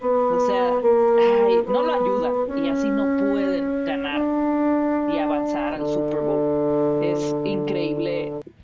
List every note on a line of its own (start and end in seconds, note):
0.00 0.81 B3
0.81 1.63 A#3
1.65 2.46 B3
2.46 4.11 C#4
4.11 5.75 D4
5.75 8.42 D3